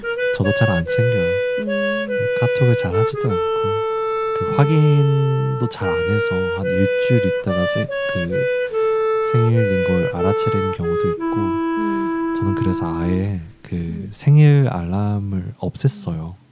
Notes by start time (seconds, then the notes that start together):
0.02 A#4
0.17 B4
0.43 C#5
0.85 B4
1.66 C#5
2.08 B4
2.90 A4
3.12 G#4
3.27 A4
5.80 A#4
6.61 B4
7.46 D5
7.88 C#5
8.29 B4
8.70 A4
9.52 B4
10.15 A4
10.79 G#4
11.17 E4